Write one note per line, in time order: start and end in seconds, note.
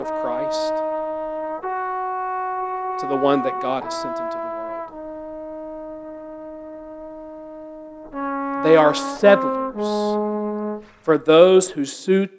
0.00 1.62 D#4
1.62 3.78 F#4
3.82 4.89 E4
4.89 8.11 D#4
8.11 9.19 C#4
9.20 9.73 C4
9.73 10.81 G#3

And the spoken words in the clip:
of Christ to the one that God has sent into the world. They are settlers for those who suit